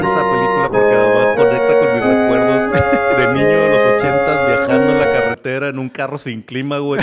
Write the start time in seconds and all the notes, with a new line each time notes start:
0.00 F#3 F4 A#4 A#5
0.70 G#3 D#4 C5 G#5
1.33 A#3 A#4 C#5 F#5
2.00 C4 G#4 D#5
2.67 C#4 C#5 F5
3.35 G#3 C5 D#5
3.99 C#4 C#5 F5
4.67 C4 A#4 F#5
5.02 A#3